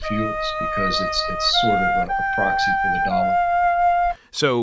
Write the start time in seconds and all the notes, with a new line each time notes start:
0.02 D#5
1.52 F5
2.07 G5
3.09 F5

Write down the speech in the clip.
fuels because it's it's sort of a, a proxy for the dollar. So